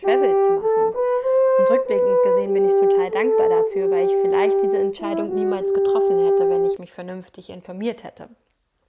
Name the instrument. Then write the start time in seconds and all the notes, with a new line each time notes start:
horn
0.02 G4
0.61 A4
0.94 B4
1.22 C5
1.86 B4
2.45 G4
3.09 A4
3.70 G4
4.99 E4
5.27 F#4
5.58 G4